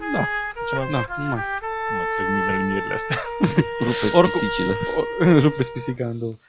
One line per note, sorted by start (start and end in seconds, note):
0.00 0.54 G#4
0.55 0.80 A#4
0.80 1.07 C5
1.08 1.35 F4
1.35 1.61 G4
1.61 3.23 A4
3.23 5.93 A#4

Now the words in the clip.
Da, Deci mai, da, nu mai. nu mai înțeleg nimic din alinierele astea. Rupeți Oricum- pisicile. Or- Rupeți pisica în două.